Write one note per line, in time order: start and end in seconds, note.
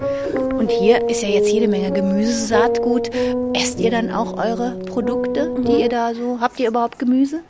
0.00 0.28 C#4
0.34 0.65 C4
0.65 1.25 A#3
1.25 1.87 G#3
1.87 2.50 C#4
2.50 3.12 A#3
3.12 3.75 B3
3.77 5.01 F#3
5.01 5.64 B3
5.64 5.93 A#3